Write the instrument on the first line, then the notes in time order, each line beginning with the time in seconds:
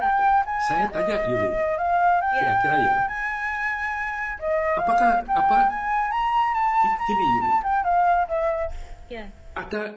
flute
0.00 G5
0.45 G#5
0.91 D#5
1.78 F5
2.21 G5
3.08 G#5
4.39 D#5
4.78 F5
5.27 G5
5.69 G#5
6.11 A#5
6.54 A5
6.98 A#5
7.41 A5
7.63 G5
7.84 F5
8.27 E5